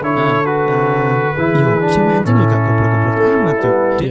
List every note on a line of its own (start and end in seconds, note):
0.00 1.34 D3
0.00 0.45 E4
0.00 1.36 A4
0.00 0.46 C#5
0.45 1.35 F#4
0.45 2.25 B4
1.37 2.25 E3
1.37 1.80 E4
1.37 2.24 G#4
1.80 2.24 D4
2.24 3.15 A2
2.24 3.58 C#4
2.24 4.04 E4
2.24 4.05 A4
3.16 3.60 A3
3.59 4.05 G3
3.59 4.04 B3